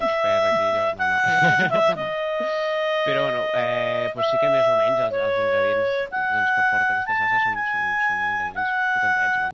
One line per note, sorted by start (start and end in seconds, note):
0.00 0.95 E5
0.98 1.69 F#5
1.69 1.94 E5
1.95 4.15 D#5
4.16 5.11 E5
5.11 6.08 C#5
6.11 7.06 F#5
7.06 7.54 A5
7.54 8.51 G#5
8.54 9.51 F#5